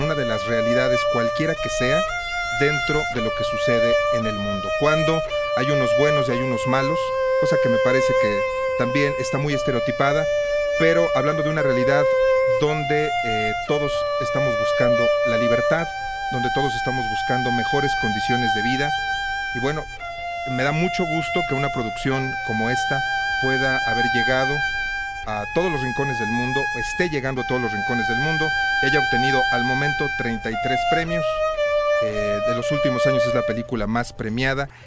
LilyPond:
\new Staff \with { instrumentName = "violin" } { \time 4/4 \tempo 4 = 57 d''4. dis''8 f''4 d''4 | dis''4 d''4 c''2~ | c''4 d''2 c''4 | f''4 d''2 g''4~ |
g''2. f''4~ | f''4 g''2. | gis''2 g''2~ | g''4 f''8 dis''8 d''8 dis''8 d''4 | }